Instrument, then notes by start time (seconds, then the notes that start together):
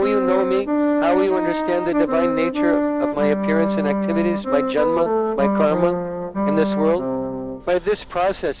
bassoon
0.00 C4
0.65 D4
1.28 D#4
1.91 D4
2.06 C4
2.53 D4
3.18 G3
4.43 C4
4.74 B3
5.03 A3
5.38 G3
5.68 F3
6.34 G3
6.95 C3